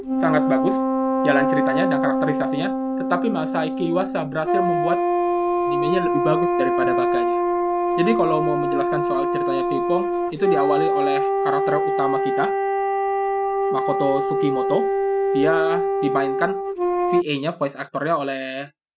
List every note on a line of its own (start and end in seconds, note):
0.00 4.40 C4
4.40 10.31 F4
10.37 16.74 G4
16.74 17.22 F4